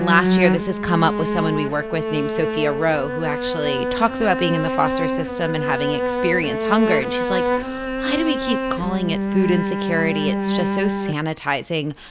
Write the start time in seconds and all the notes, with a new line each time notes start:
0.00 F#3
0.57 G#3
1.71 A3
2.91 B3
4.08 C4
5.26 B3
6.43 A3
7.02 B3
7.61 C4
8.81 G3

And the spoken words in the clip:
last year, this has come up with someone we work with named Sophia Roe, who actually talks about being in the foster system and having experienced hunger. And she's like, why do we keep calling it food insecurity? It's just so sanitizing